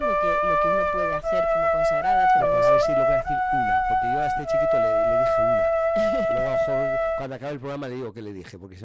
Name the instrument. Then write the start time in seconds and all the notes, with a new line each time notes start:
flute
0.00 D5
1.23 E5
2.02 F#5
2.41 D5
2.82 E5
3.24 F#5
4.43 E5